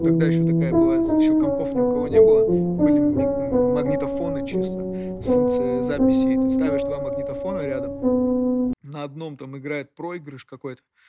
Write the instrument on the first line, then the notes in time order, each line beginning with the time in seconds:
tuba
0.00 E3
0.72 E4
1.08 D#4
1.40 C#4
1.75 B3
2.12 A3
2.47 F3
2.78 D4
3.16 C#4
3.51 B3
3.84 C#4
4.52 F#3
5.26 B3
5.98 C4
6.64 C#4
8.02 B3